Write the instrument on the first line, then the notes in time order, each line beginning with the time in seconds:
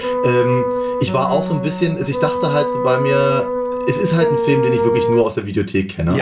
bassoon
0.00 B3
1.05 F#3
2.10 B3
4.19 A#3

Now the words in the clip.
ähm, ich war auch so ein bisschen, also ich dachte halt so bei mir, es ist halt ein Film, den ich wirklich nur aus der Videothek kenne.